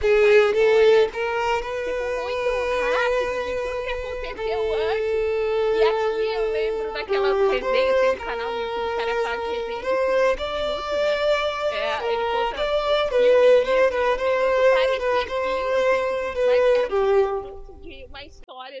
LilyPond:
\new Staff \with { instrumentName = "violin" } { \time 4/4 \tempo 4 = 110 gis'4 a'4 ais'4 b'4~ | b'1 | a'1~ | a'4 g'4 c''4 ais'4~ |
ais'2 c''4 d''4~ | d''2 ais'4 d''4 | b'4 c''8 b'8 c''4. b'8 | c''2 b'4 g'4 | }